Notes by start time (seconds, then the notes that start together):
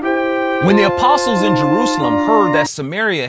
0.00 E4 G4 C5 G5
0.68 F4 A5
1.35 D#4
1.99 D4 D5 A#5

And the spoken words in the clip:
When the apostles in Jerusalem heard that Samaria